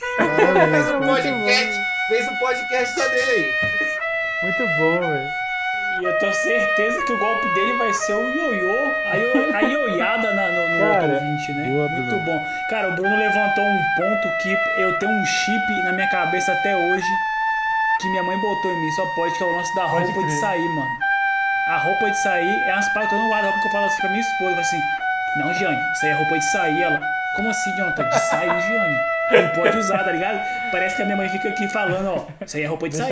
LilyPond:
\new Staff \with { instrumentName = "trumpet" } { \time 4/4 \tempo 4 = 60 b'4 fis''2 dis''4 | e''4 fis''4 dis''4 cis''4 | dis''2 e''4 fis''4~ | fis''4 g''4 e''4 fis''4 |
g''4 a''4 ais''2~ | ais''4 g''2 a''4 | g''4 fis''4 g''4 fis''4 | e''2 fis''2 | }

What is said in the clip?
Fez um podcast, fez um podcast só dele aí. Muito bom, velho. E eu tenho certeza que o golpe dele vai ser o ioiô, a, io, a ioiada na- no, no Cara, outro ouvinte, né? boa, Muito Bruno. bom. Cara, o Bruno levantou um ponto que eu tenho um chip na minha cabeça até hoje que minha mãe botou em mim, só pode, que é o lance da Pode roupa de crer. sair, mano. a roupa de sair é umas paradas que eu não guardo roupa que eu falo assim pra minha esposa. Eu falo assim, não, Gianni, isso aí é roupa de sair. Ela, como assim, Jonathan? De sair, Gianni? Não pode usar, tá ligado? Parece que a minha mãe fica aqui falando, ó, isso aí é roupa de Deixa